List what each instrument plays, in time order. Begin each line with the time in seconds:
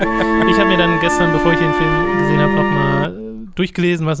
0.00 double bass A3, viola E4, trumpet C#5, clarinet A5
1.02 double bass D4, viola F4, trumpet D5
2.05 double bass G3, clarinet A#5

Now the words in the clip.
ja. Ich habe mir dann gestern, bevor ich den Film gesehen habe, nochmal äh, durchgelesen, was